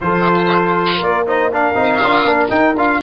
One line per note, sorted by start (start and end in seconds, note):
0.00 0.99 F3
0.00 1.26 F4
0.00 0.97 A4
0.00 1.00 C5
0.97 1.74 A#3
0.97 1.22 A#4
0.97 1.27 D5
1.26 1.51 D#4
1.26 1.51 C5
1.26 1.53 D#5
1.51 1.74 D4
1.51 3.01 A#4
1.51 2.50 F5
1.74 2.00 C4
1.74 1.99 D#4
2.01 2.24 D4
2.01 2.25 F4
2.24 2.49 A#3
2.24 2.49 D4
2.49 2.74 D#4
2.49 2.75 D#4
2.49 2.75 G5
2.76 3.01 D4
2.76 3.01 F4
2.76 3.01 F5